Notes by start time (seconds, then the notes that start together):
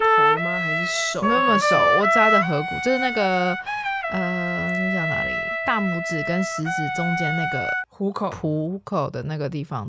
0.00 A4
0.36 E5
1.21 C#5
1.61 D5
2.02 E5
2.42 F#5
3.65 G#5
3.84 G5
4.02 E5
6.64 F#5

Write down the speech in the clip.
头吗？还是手？没有没有手，我扎的合谷，就是那个呃，那叫哪里？大拇指跟食指中间那个虎口，虎口的那个地方。